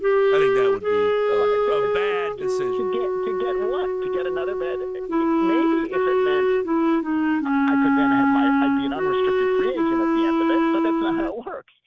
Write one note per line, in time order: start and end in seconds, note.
0.00 0.78 G4
0.80 2.36 G#4
2.36 5.08 F#4
5.08 5.86 E4
5.89 6.64 F#4
6.64 7.02 E4
7.02 7.41 D#4
7.41 8.95 C#4
8.95 9.73 F#4
9.73 11.29 E4